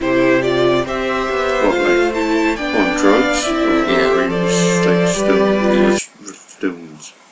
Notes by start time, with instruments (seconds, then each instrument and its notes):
0.00 cello C3, viola E4, violin G4 C5
0.42 viola F4, violin D5
0.85 cello C4, viola G4, violin C5 E5
1.29 cello B3
1.69 cello A3, viola F4, violin F5
2.14 viola E4, violin A5
2.56 cello B3, viola D4, violin D5 G5
3.02 violin F5
3.42 cello C4, viola E4, violin E5
3.86 viola G4, violin C5
4.27 cello F3, viola A4, violin D5
5.12 cello G3, viola G4, violin B4
5.60 viola F4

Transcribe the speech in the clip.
What, like on drugs, or, Yeah. or he was like stoned Yeah. with, with stones?